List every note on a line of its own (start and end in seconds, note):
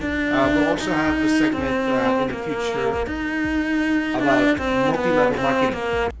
0.00 0.76 D4
0.79 1.52 D#4
1.52 2.28 C4
2.30 3.06 A#3
3.06 4.19 D#4
4.19 4.57 D4
4.57 4.94 C4
4.94 5.32 B3
5.36 5.72 C4
5.72 6.10 A#3